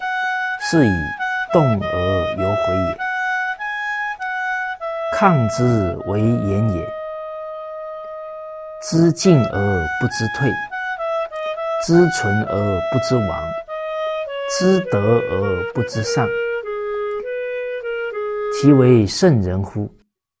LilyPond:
\new Staff \with { instrumentName = "clarinet" } { \time 4/4 \tempo 4 = 101 fis''4 gis''4 fis''8 e''8 dis''4 | e''4 fis''4 gis''4 fis''4 | e''2 dis''2~ | dis''2.~ dis''8 e''8 |
fis''4 gis''4 fis''8 e''8 dis''8 e''8 | fis''4 e''2 dis''4 | cis''4 b'4 ais'8 b'16 cis''16 ais'4 | gis'4 b'4 ais'8 gis'4. | }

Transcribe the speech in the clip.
是以动而有悔也。抗之为言也。知进而不知退，知存而不知亡，知得而不知上。”其为圣人乎？